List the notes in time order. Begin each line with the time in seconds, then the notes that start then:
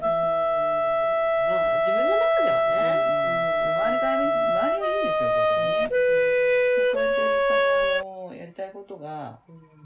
0.00 E5
4.79 D#5
5.90 B4
6.94 C#5